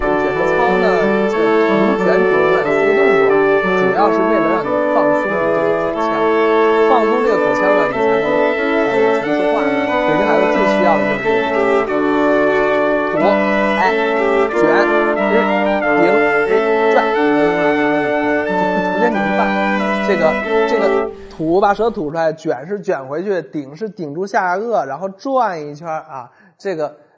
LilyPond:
<<
  \new Staff \with { instrumentName = "trumpet" } { \time 4/4 \tempo 4 = 91 d''2 cis''4 d''4 | e''4 d''4 cis''4 d''4~ | d''4 cis''2 d''4 | e''2 fis''2 |
e''2 d''2 | e''2 d''4 e''8 f''16 g''16 | f''4 e''4 fis''2 | a''4 g''4 e''2 | }
  \new Staff \with { instrumentName = "violin" } { \time 4/4 a'1~ | a'1 | gis'4 a'2~ a'8 gis'8 | a'2. b'4~ |
b'4 a'8 g'8 fis'2 | b'4 a'8 g'8 f'4 ais'4 | a'1~ | a'4 b'2 a'8 g'8 | }
  \new Staff \with { instrumentName = "horn" } { \time 4/4 fis'2 e'4 fis'4 | g'4. fis'8 e'4 d'4 | e'2. d'4 | cis'8 d'8 e'8 cis'8 d'2~ |
d'4 cis'4 d'2~ | d'4 cis'4 d'2~ | d'4 cis'4 d'2~ | d'2~ d'8 b8 cis'4 | }
  \new Staff \with { instrumentName = "bassoon" } { \time 4/4 d8 e8 fis8 g8 a8 g8 fis8 e8 | d8 cis8 d8 fis8 a4 b4 | e4 a2 b4 | a8 b8 cis'8 a8 d'8 cis'8 b8 a8 |
g4 a4 d2 | g4 a4 ais8 a8 g4 | d4 a4 d'2 | fis4 g2 a4 | }
>>